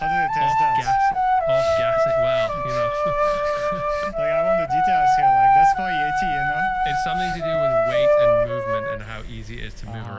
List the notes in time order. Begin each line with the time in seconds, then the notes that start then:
0.00 G5
0.27 A5
0.85 G5
1.13 F#5
1.40 E5
2.48 D5
4.12 E5
4.67 F#5
5.20 G5
5.73 F#5
7.39 E5
7.92 D5
8.47 C#5